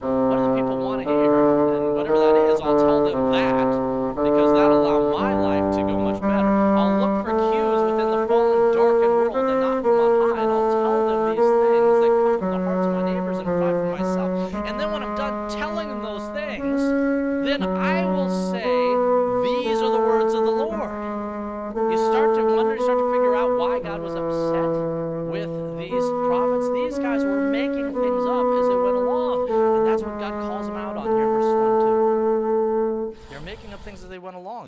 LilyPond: \new Staff \with { instrumentName = "bassoon" } { \time 4/4 \tempo 4 = 58 c4 d4 dis8 d8 c4 | d4 g,4 g4 a4 | ais4 c'8 ais8 a4 ais4 | fis4 f8 fis8 gis2 |
cis'4 fis4 b4 a4 | gis4 a4 b4 e4~ | e4 b4 cis'4 b4~ | b8 a8 gis4 a2 | }